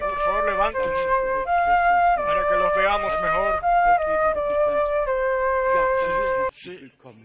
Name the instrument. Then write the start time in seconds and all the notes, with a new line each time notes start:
flute
0.00 D5
0.73 C5
1.45 F5
2.16 D5
2.88 D#5
3.62 F5
3.98 D#5
4.34 D5
5.06 C5